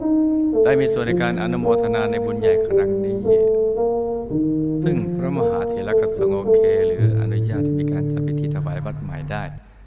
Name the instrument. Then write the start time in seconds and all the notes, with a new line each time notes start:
tuba
0.00 D#4
0.53 A3
1.07 F3
1.63 A#3
2.40 A3
2.69 G3
3.24 A3
3.75 A#3
4.30 D#3
4.82 F3
5.35 A#3
5.89 A3
6.17 G3
6.44 A3
6.98 A2
7.51 D3